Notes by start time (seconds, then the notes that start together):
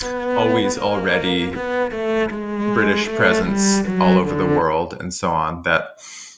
0.01 B3
0.76 A#3
1.55 B3
1.91 A3
2.30 G#3
3.06 A3
3.45 G3
3.87 F#3
4.23 D3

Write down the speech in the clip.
always already British presence all over the world and so on that